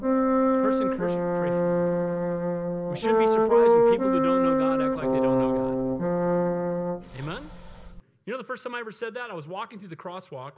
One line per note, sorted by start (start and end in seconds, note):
0.00 0.97 C4
0.97 2.97 F3
3.01 3.48 A3
3.48 3.96 A#3
3.96 4.96 C4
4.99 5.98 C3
5.98 6.98 F3